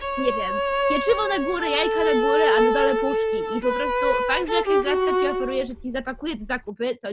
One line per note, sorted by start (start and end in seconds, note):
0.00 1.58 C#5
1.58 3.61 A4
3.62 4.43 B4
4.47 4.65 A4
4.65 4.85 G4
4.85 5.66 F#4